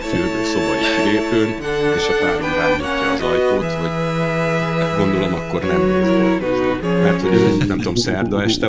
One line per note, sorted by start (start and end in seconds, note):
0.00 1.57 A3
0.00 1.63 E4
0.00 1.61 C#5
0.00 1.60 A5
1.57 1.97 D3
1.57 2.83 D4
1.57 2.41 F#5
1.64 2.41 A4
1.99 2.39 D4
2.41 2.80 B3
2.41 2.78 B4
2.41 2.81 G5
2.78 3.20 A#3
2.78 3.19 C#4
2.78 3.18 C#5
2.78 3.19 F#5
3.19 3.60 B3
3.19 3.59 F#4
3.19 6.01 B4
3.19 3.59 D#5
3.59 5.60 E3
3.59 5.59 G#4
3.59 5.62 E5
5.61 6.39 F#3
5.61 6.02 F#4
5.61 6.40 C#5
6.01 6.41 E4
6.01 6.41 A#4
6.39 6.79 B2
6.39 6.81 D#4
6.39 6.81 F#4
6.39 6.80 B4
6.81 7.20 F3
6.81 7.63 C#4
6.81 7.21 G#4
6.81 7.22 C#5
7.20 7.60 F#3
7.20 7.61 F#4
7.20 7.62 A#4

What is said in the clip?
fürdőszobai kilépőn, és a párom rám nyitja az ajtót, hogy gondolom akkor nem mész dolgozni. Mert hogy ez egy, nem tudom, szerda este